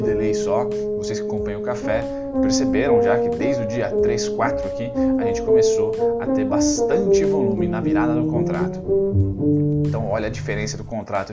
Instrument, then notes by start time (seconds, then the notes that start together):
tuba
0.00 G#3
1.82 C#4
2.33 C4
2.85 A#3
3.40 C#4
3.90 G#3
4.43 C#4
4.94 C4
5.20 A#3
5.45 A3
5.98 A#3
6.25 C4
6.50 D4
6.77 A#3
7.05 G3
7.57 F3
7.81 D#3
8.34 F3
8.58 F#3
8.86 G3
9.11 G2
9.38 D3